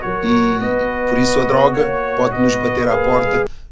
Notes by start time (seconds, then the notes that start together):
0.00 F#3 F#4 A#4 C#5
0.59 B3 B4 D#5
1.73 A#3 C#5
2.31 B3 B4 D#5
2.89 A#3 G#4 F5
3.20 G#3